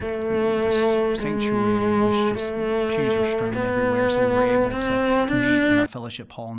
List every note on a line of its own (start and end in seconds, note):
0.00 1.18 A3
1.19 2.35 G#3
2.35 3.52 A3
3.53 4.71 B3
4.71 5.28 C4
5.28 5.86 D4